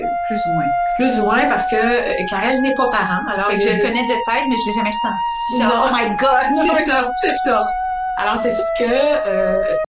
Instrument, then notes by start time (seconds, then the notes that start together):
flute
0.00 F5
0.97 F#5
1.97 G#5
3.91 A#5
5.89 G#5
6.89 F#5
8.36 E5
8.86 D#5